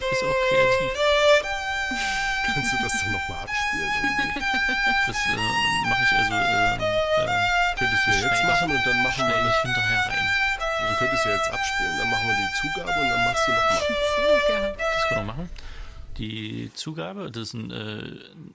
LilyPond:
\new Staff \with { instrumentName = "violin" } { \time 4/4 \tempo 4 = 126 c''2 d''4 g''4~ | g''2.~ g''16 gis''8.~ | gis''4~ gis''16 g''4. gis''8 ais''8.~ | ais''16 g''4 f''4 dis''4 f''8.~ |
f''16 g''4 f''4 g''4 e''8.~ | e''16 fis''4 g''4 e''4.~ e''16~ | e''16 g''2~ g''8. f''4 | e''4 d''2 e''4 | }